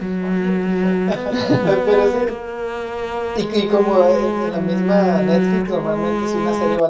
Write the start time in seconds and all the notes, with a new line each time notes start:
0.00 F#3
1.14 B3
2.28 A#3
3.40 G#3
4.52 F#3
5.66 G#3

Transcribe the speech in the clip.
Órale, puto. Pero sí. Y, y como en, en la misma Netflix, normalmente si una serie va